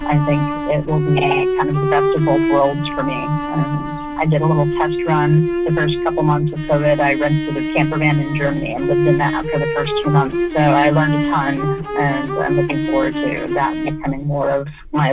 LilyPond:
\new Staff \with { instrumentName = "viola" } { \time 4/4 \tempo 4 = 137 d'2 fis'2 | g'4 e'4 d'2~ | d'2 f'2~ | f'2. dis'4~ |
dis'1 | f'4 dis'8 ais'4 gis'8 g'8 f'8 | dis'4 d'4 dis'8 g'8 gis'8 d'8 | g'8 f'8 dis'4 d'8 dis'16 f'16 dis'4 | }